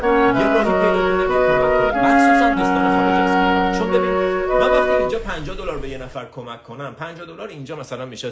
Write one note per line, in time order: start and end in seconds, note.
0.00 0.32 A#3
0.00 0.61 C#4
0.00 0.34 C#5
0.00 0.32 F#5
0.33 0.66 G#3
0.33 0.64 B4
0.33 0.62 E5
0.61 1.26 F#3
0.61 1.89 F#4
0.61 1.28 A#4
0.61 0.94 D#5
0.96 1.28 C#5
1.26 1.90 B3
1.26 1.60 B4
1.26 1.90 D#5
1.61 1.93 A#4
1.90 3.84 C#4
1.90 2.54 C#4
1.90 2.57 G#4
1.90 2.54 F5
2.54 4.46 F#3
2.54 4.47 A#4
2.54 3.82 F#5
3.85 5.13 F#4
3.85 4.47 C#5
4.47 5.14 B3
4.47 5.11 B4
4.47 5.10 D#5